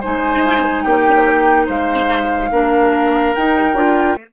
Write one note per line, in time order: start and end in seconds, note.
0.00 2.52 D#4
0.00 0.83 C5
0.00 0.82 G#5
0.06 0.85 G#3
0.82 1.68 A#3
0.82 1.65 G4
0.82 1.65 G5
1.65 2.50 G#3
1.65 2.49 C5
1.65 3.34 F5
2.50 3.34 A#3
2.50 3.35 D4
2.50 4.17 A#4
3.34 3.76 D#4
3.34 3.74 D#4
3.34 4.17 G5
3.74 4.16 D4
3.74 4.17 F4